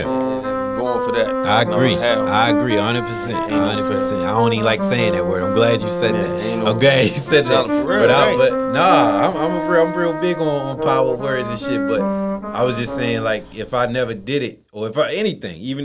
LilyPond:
\new Staff \with { instrumentName = "bassoon" } { \time 4/4 \tempo 4 = 145 c4 c'4 b4 c'4 | f4 c'4 d'8 dis'8 f'4 | e'8 d'8 c'4. ais8 gis8 g8 | f4 c'4 f2~ |
f4. f'8 e'8 d'8 c'8 b8~ | b8 c'4 d'4 dis'4.~ | dis'2 dis4 gis4 | cis'4 g4 gis4 cis4 | }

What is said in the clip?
and, and, and going for that. I agree. no. I agree, hundred percent, Ain't- ain't hundred percent. failing. I don't even like saying that word. I'm glad you said Yeah, that. I'm glad you I'm said that. for real, but, I, but nah, I'm I'm a real, I'm real big on, on power words and shit. But I was just saying, like, if I never did it, or if I anything, even